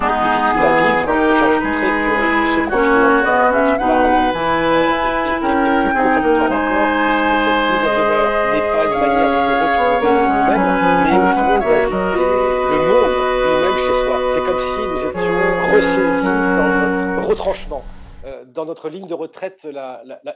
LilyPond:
<<
  \new Staff \with { instrumentName = "flute" } { \time 4/4 \tempo 4 = 111 gis'2 ais'4 b'4~ | b'4 cis''4 dis''8 e''8 fis''4 | gis''2 g''2 | gis''2~ gis''8 dis''4.~ |
dis''8 f''2 fis''4 gis''8~ | gis''8 fis''4 e''8 dis''2~ | dis''1 | cis''4 b'4 ais'2 | }
  \new Staff \with { instrumentName = "oboe" } { \time 4/4 dis'4 gis'4 g'4 gis'4~ | gis'4 fis'2 b'4~ | b'2 ais'4 gis'8 ais'8 | c''1~ |
c''8 cis''2. b'8~ | b'8 ais'8 b'8 cis''8 ais'8 b'4.~ | b'1 | gis'2 fis'2 | }
  \new Staff \with { instrumentName = "clarinet" } { \time 4/4 b2 dis'2 | e'4 cis'4 b8 cis'8 dis'4 | e'2. dis'4~ | dis'2~ dis'8 gis'4.~ |
gis'2~ gis'8 cis'4.~ | cis'4. fis'2~ fis'8~ | fis'1 | gis'4 cis'2. | }
  \new Staff \with { instrumentName = "bassoon" } { \time 4/4 gis4 e4 dis4 gis4~ | gis4 ais4 b4 b,4 | e4 e'4 cis'4 c'8 ais8 | gis1~ |
gis8 cis'4. b8 ais8 gis8 fis8 | f8 fis8 gis8 ais8 fis8 b4.~ | b1 | f2 fis2 | }
>>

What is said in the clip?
difficile à vivre. J'ajouterais que ce confinement dont, tu parles euh, est, plus contradictoire encore, puisque cette mise à demeure n'est pas une manière de nous retrouver nous-mêmes, mais au fond d'inviter le monde lui-même chez soi. C'est comme si nous étions ressaisis dans notre retranchement. Euh, dans notre ligne de retraite la,